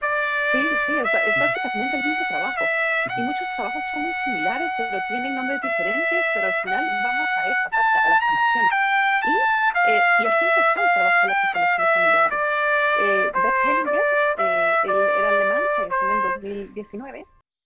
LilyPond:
\new Staff \with { instrumentName = "trumpet" } { \time 4/4 \tempo 4 = 117 d''2 e''4 fis''4~ | fis''4 e''4 fis''2~ | fis''2. e''4~ | e''4 fis''2 a''4 |
ais''4 g''4 a''4 f''4 | e''4 f''4 g''8 f''8 e''4 | d''2 c''4 d''4 | e''4 d''2 c''4 | }